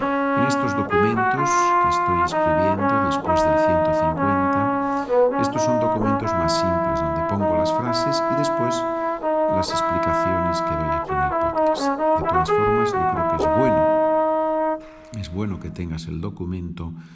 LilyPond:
\new Staff \with { instrumentName = "trombone" } { \time 4/4 \tempo 4 = 130 cis'2 gis'8 fis'8 f'4~ | f'4 dis'4 cis'4 dis'4~ | dis'4 cis'2 b8 cis'8 | dis'4 cis'8 e'2~ e'8 |
dis'4 e'2. | dis'4 e'2. | fis'8 e'8 dis'8 cis'8 dis'8 e'16 fis'16 gis'4 | fis'8 e'8 dis'2. | }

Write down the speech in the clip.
En estos documentos que estoy escribiendo después del 150, estos son documentos más simples donde pongo las frases y después las explicaciones que doy aquí en el podcast. De todas formas, yo creo que es bueno, es bueno que tengas el documento